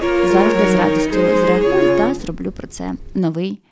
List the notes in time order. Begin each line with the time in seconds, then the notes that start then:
0.00 A#3 F4 A#4 C#5
0.29 G#3
0.54 F#3 D#4
0.82 D#3
1.09 G#3 G#4 C5
1.61 C#3 F4 C#5